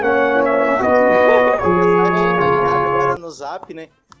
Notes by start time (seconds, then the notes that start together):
0.00 A#3 C#4 C#5 F#5
0.44 E5
0.78 B3 F#4 B4 D#5
1.58 F3 G#4 C#5
2.37 C#3 F4